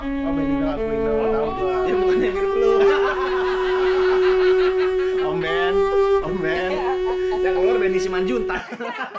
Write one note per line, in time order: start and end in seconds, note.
0.00 0.76 C#4
0.76 1.54 A3
1.57 2.34 F#4
2.34 3.12 G4
3.12 5.45 F#4
5.45 6.23 G4
6.24 8.57 F#4